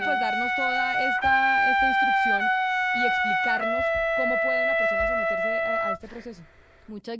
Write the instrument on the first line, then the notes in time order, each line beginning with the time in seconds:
trumpet
0.00 F#5
1.21 G5
2.39 F#5
3.59 E5